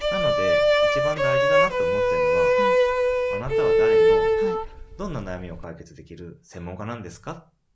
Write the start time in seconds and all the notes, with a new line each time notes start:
0.00 D5
1.16 C#5
1.70 B4
3.49 A4